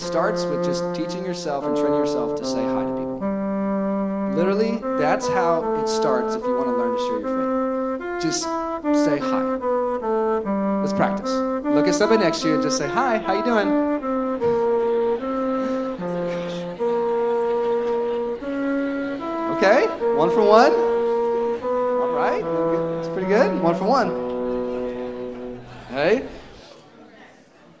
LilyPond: \new Staff \with { instrumentName = "bassoon" } { \time 4/4 \tempo 4 = 75 f2 d4 c4 | g2 c'8 b8 a4 | b4 c'4 f'8 e'8 d'8 c'8 | b8 a8 g4 c'8 d'8 e'8 c'8 |
f'8 e'8 d'8 c'8 ais4 c'4 | f4 ais2 cis'4 | e'4 ais2 b4 | e4 fis4 b,2 | }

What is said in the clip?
starts with just teaching yourself and training yourself to say hi to people. Literally, that's how it starts if you want to learn to share your faith. Just say hi. Let's practice. Look at somebody next to you and just say, Hi, how you doing? Okay, one for one. All right, that's pretty good. One for one. Okay.